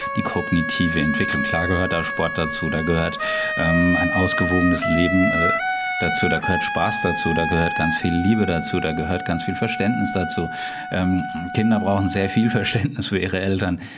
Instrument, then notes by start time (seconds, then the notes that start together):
trumpet
0.00 C#5
3.18 D#5
4.80 E5
5.59 F#5
6.41 G#5
8.00 F#5